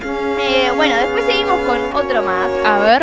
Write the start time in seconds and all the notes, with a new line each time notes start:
0.00 C#4 G#4 F5
0.95 B3
1.92 A#3 F#4 C#5